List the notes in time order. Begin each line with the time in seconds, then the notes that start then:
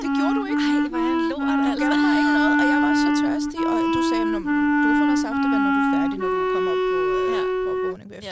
0.00 C#4
0.45 D4
0.89 E4
1.34 C#4
1.76 D4
3.53 E4
4.42 D4
5.27 C#4
6.16 F#4